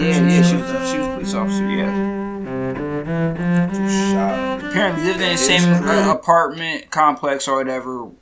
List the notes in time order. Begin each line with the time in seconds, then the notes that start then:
0.00 F3
0.58 C4
1.22 G3
2.44 C3
2.77 D3
3.05 E3
3.38 F3
3.68 G3
4.29 C4
4.60 D4
4.88 E4
5.21 C4
5.51 F3
5.82 G3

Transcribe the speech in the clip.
yeah, yeah, she was that? she was police officer. Yeah, shot him apparently lived in the same uh, apartment complex or whatever.